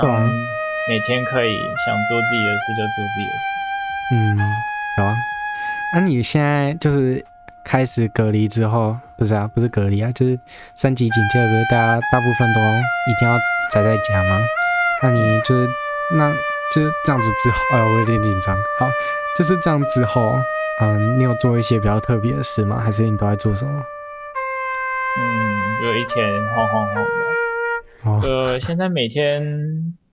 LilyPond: \new Staff \with { instrumentName = "trumpet" } { \time 4/4 \tempo 4 = 69 dis''2 f''4 g''4~ | g''4 gis''2 f''4~ | f''1~ | f''8. g''4 gis''8 g''8 f''4 dis''16~ |
dis''8. f''8 dis''8 d''2 c''16~ | c''8. d''2 dis''4~ dis''16~ | dis''8. d''2.~ d''16 | c''2 d''4 ais'4 | }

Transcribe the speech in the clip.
对啊，每天可以想做自己的事就做自己的事。嗯，好啊。那、啊、你现在就是开始隔离之后，不是啊，不是隔离啊，就是三级警戒，不是大家大部分都一定要宅在家吗？那、啊、你就是那就是这样子之后，哎呀，我有点紧张。好，就是这样之后。嗯，你有做一些比较特别的事吗？还是你都在做什么？嗯，就一天晃晃晃吧。哦。呃，现在每天